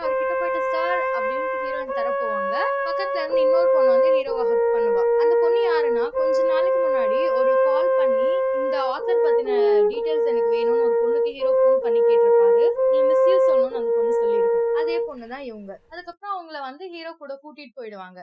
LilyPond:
\new Staff \with { instrumentName = "horn" } { \time 4/4 \tempo 4 = 127 c''1 | cis''2. c''4~ | c''4 ais'2.~ | ais'4 c''2.~ |
c''2. ais'4 | gis'4 ais'2. | c''4 ais'2 c''4~ | c''4 ais'2. | }